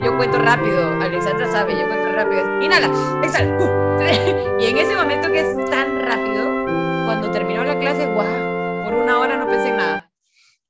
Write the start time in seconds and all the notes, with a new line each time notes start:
0.00 C3 E4 G4 C5
0.27 D3 F4
0.55 E3 G4 C5
0.83 A#4
1.11 F3 F4 A4
1.42 E4
1.66 F#3 D4 D5
2.22 G3 A#4
2.51 G4
2.75 D3 C4
2.81 A4
3.06 F#4
3.33 G2 B3 D4 G4
4.44 G3 G4 D5
4.70 A3 C4
5.00 B3 D4
5.25 G3 B3
5.51 C4
5.57 E5
6.66 E3 G5
7.21 F3 A4 F5
8.87 A#3 D4 A#4
9.44 G3 G5